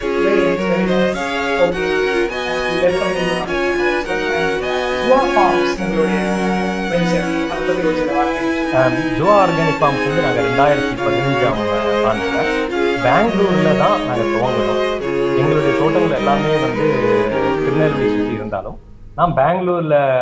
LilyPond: <<
  \new Staff \with { instrumentName = "violin" } { \time 4/4 \tempo 4 = 104 cis''4. dis''8 f''4 fis''4 | gis''4 ais''4 gis''4 fis''4 | gis''2 fis''2~ | fis''2 gis''2 |
a''4 gis''8 fis''8 f''8 fis''8 f''4 | dis''4 fis''4 f''4 dis''4~ | dis''8 cis''8 dis''4 cis''2 | dis''4 b'4 ais'8 gis'4. | }
  \new Staff \with { instrumentName = "violin" } { \time 4/4 gis'4 ais'8 c''8 cis''4 ais'4 | dis''4 cis''8 dis''8 cis''8 b'8 ais'4 | dis''4 cis''8 b'8 ais'2 | b'1 |
cis''4 gis'2 cis''4 | c''4 ais'4 gis'8 cis''4.~ | cis''4 c''4 gis'4 g'8 gis'8 | ais'4. gis'8 g'4 dis'4 | }
  \new Staff \with { instrumentName = "viola" } { \time 4/4 f'4 fis'4 gis'4 fis'8. f'16 | fis'2 f'4 fis'4~ | fis'4 f'4 cis'2 | dis'8 e'8 fis'8 dis'8 e'2~ |
e'4 dis'4 cis'8 dis'8 f'8 fis'8 | gis'4 cis'8 dis'8 f'8 gis'8 ais'4 | dis'8 f'8 fis'4 f'4 e'4 | dis'2 cis'8 b4. | }
  \new Staff \with { instrumentName = "cello" } { \time 4/4 cis'4 fis4 cis'4 dis'8 cis'8 | b4 ais8 b8 cis'8 d'8 dis'8 cis'8 | b4 cis'4 fis2 | b8 cis'8 dis'8 b8 e'4 dis'4 |
cis'4 c'4 cis'4 cis4 | gis4 ais8 c'8 cis'4 fis4 | gis2 cis4 ais8 gis8 | g8 dis8 gis4 dis4 gis,4 | }
>>